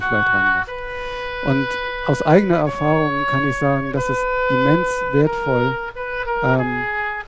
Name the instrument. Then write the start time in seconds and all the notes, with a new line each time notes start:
oboe
0.00 F#4
0.67 B4
2.65 C#5
3.95 B4
5.25 A#4
5.95 B4
6.26 A#4
6.57 G#4